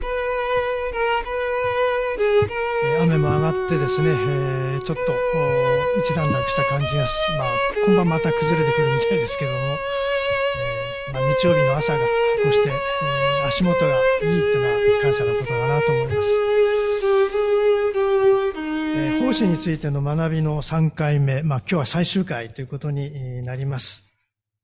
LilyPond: \new Staff \with { instrumentName = "violin" } { \time 4/4 \tempo 4 = 97 b'4. ais'8 b'4. gis'8 | ais'4 fis'2. | b'2 cis''4 dis''4 | cis''8 gis'8 ais'2 cis''4~ |
cis''2 c''4 ais'4 | gis'8 cis''4. c''4 gis'4~ | gis'4 ais'4 gis'4. g'8 | gis'4 g'4 dis'2 | }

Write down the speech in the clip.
雨も上がってですね、えちょっと一段落した感じがす、まあ、今晩また崩れてくるみたいですけども、えまあ、日曜日の朝がこうして、え足元がいいっていうのは感謝なことだなと思います。えー奉仕についての学びの3回目、まあ今日は最終回ということになります。